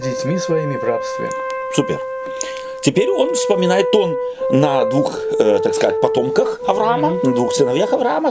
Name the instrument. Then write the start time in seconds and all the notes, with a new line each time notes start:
horn
0.00 C5
2.93 B4
4.37 C5
5.13 A4
6.58 B4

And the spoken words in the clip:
детьми своими в рабстве. Супер. Теперь он вспоминает он на двух, э, так сказать, потомках Авраама, на двух сыновьях Авраама